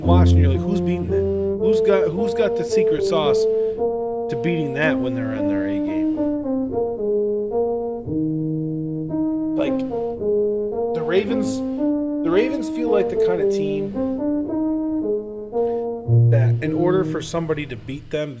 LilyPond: \new Staff \with { instrumentName = "tuba" } { \time 4/4 \tempo 4 = 112 f,4 f4 g4 a4 | ais4 a8 g8 a4 ais4~ | ais4 c'4 d'4 dis'8 d'8 | c'8 ais8 gis4 ais4 dis4~ |
dis4 dis'4 c'8 ais8 gis4 | ais4 c'4 d'4 dis'4 | ais8 a8 g4 c'8 d'8 dis'4 | gis4 ais4 ais,4 dis4 | }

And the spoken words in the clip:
watch, and you're like, who's beating that? Who's got who's got the secret sauce to beating that when they're on their A game? Like the Ravens, mm-hmm. the Ravens feel like the kind of team that in order for somebody to beat them,